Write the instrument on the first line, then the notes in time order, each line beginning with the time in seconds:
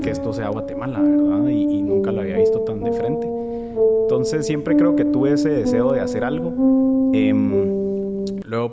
tuba
0.00 C#4
0.94 D4
1.86 G3
2.33 A3
2.81 A#3
3.74 A3
4.67 D4
5.63 B3
6.56 C4
7.49 G3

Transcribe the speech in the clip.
que esto sea Guatemala, ¿verdad? Y, nunca lo había visto tan de frente. Entonces siempre creo que tuve ese deseo de hacer algo. Em, Luego,